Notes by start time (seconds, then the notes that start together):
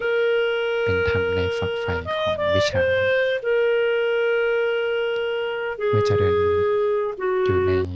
0.00 A#4
2.05 D#5
2.37 D5
2.72 C5
3.42 A#4
5.78 G#4
7.17 F#4